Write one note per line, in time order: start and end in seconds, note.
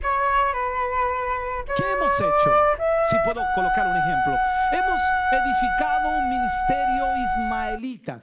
0.02 0.53 C#5
0.53 1.64 B4
1.67 2.19 C#5
2.19 2.75 D5
2.78 3.34 E5
3.36 7.79 F#5